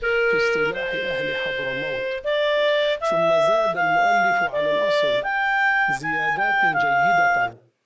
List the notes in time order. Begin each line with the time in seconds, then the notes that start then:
0.02 A#4
0.73 C5
2.23 D5
3.00 E5
3.75 F5
4.52 D5
5.23 G5
6.02 G#5
6.37 G5
6.73 F5